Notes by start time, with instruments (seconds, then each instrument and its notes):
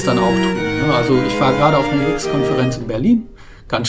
0.00 cello F#3, viola F#4, violin A#4 A#5
0.27 viola E4
0.54 cello D#3, viola D#4, violin F#5
1.11 cello G#3, violin B4 F5
1.65 cello A#3, viola D4, violin A#4
1.98 violin G#4
2.21 cello D#3, viola A#3, violin G4 D#5